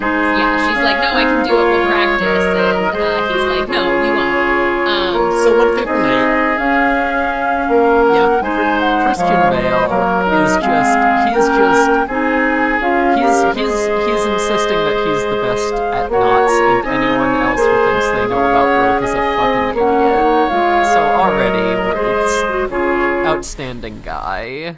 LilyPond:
<<
  \new Staff \with { instrumentName = "flute" } { \time 4/4 \tempo 4 = 82 c''4 f''2 dis''4~ | dis''4 cis''2. | dis''4 f''2 fis''8 gis''8 | fis''8 f''8 dis''8 cis''8 dis''8 f''4 g''8~ |
g''8 gis''4 f''4 dis''4.~ | dis''4. f''8 fis''8 ais''8 gis''4~ | gis''4 f''8 fis''8 gis''4 fis''4 | f''4 dis''2 cis''4 | }
  \new Staff \with { instrumentName = "oboe" } { \time 4/4 gis'2 cis''4. c''16 ais'16 | c''4 gis'2 ais'4 | gis'2~ gis'8 ais'4 c''8~ | c''8 cis''8 c''8 ais'4 gis'4 ais'8~ |
ais'8 gis'4. ais'8 c''4.~ | c''2 cis''4 dis''8 cis''8 | c''4 cis''4 dis''4 cis''4~ | cis''4.~ cis''16 ais'16 c''4 gis'4 | }
  \new Staff \with { instrumentName = "clarinet" } { \time 4/4 dis'4 cis'8 dis'8 f'4 ais'4 | gis'8 fis'8 f'2. | dis'4 cis'2~ cis'8 dis'8~ | dis'8 gis4 ais8 dis'8 c'4 cis'8~ |
cis'8 dis'4 f'8 g'8 gis'4.~ | gis'2 fis'8 f'8 dis'4 | gis'2. cis'8 dis'8 | f'8 gis'8 ais'4 gis'8. fis'16 f'4 | }
  \new Staff \with { instrumentName = "bassoon" } { \time 4/4 gis4 cis'8 c'8 ais8 gis8 fis4 | gis4 cis2 ais4 | c'4 cis'4. ais4 gis8~ | gis8 f4 fis4 gis4 ais8~ |
ais8 c'4 cis'4 gis4.~ | gis2 ais4 c'4 | ais8 gis8 cis'4. c'8 ais4 | gis4 fis4 gis4 cis4 | }
>>